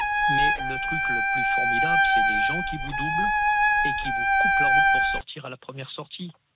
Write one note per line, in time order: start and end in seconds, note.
0.00 0.58 G#5
0.58 2.88 G5
2.91 4.04 G#5
4.04 5.20 G5